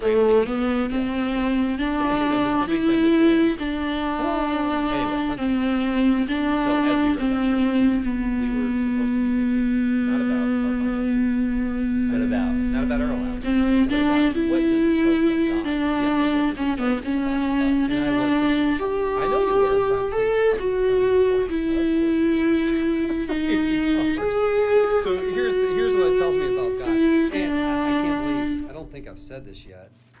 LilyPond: \new Staff \with { instrumentName = "viola" } { \time 4/4 \tempo 4 = 67 a8 b8 c'4 d'4 e'4 | d'2 c'4 d'4 | c'4 b2.~ | b2. c'8 d'8 |
e'4. d'4 cis'16 b16 cis'4 | d'4 g'4. a'8 fis'4 | e'2 dis'4 gis'4 | fis'2 e'8 d'4. | }